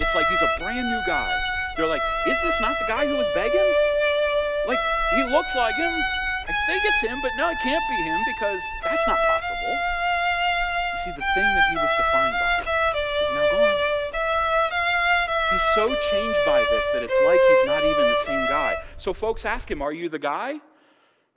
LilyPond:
\new Staff \with { instrumentName = "violin" } { \time 4/4 \tempo 4 = 102 e''4 fis''2 e''4~ | e''4 d''2. | e''4 fis''2 gis''4 | a''2. e''4 |
f''2. g''4 | e''4 f''8 e''8 d''2 | e''4 f''4 e''4 d''4~ | d''4 c''4 d''4 e''4 | }